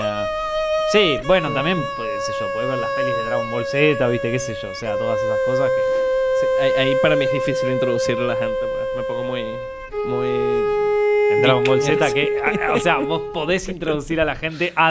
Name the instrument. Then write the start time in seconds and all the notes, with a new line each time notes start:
violin
0.00 D#5
1.23 C#5
4.84 C5
9.90 G#4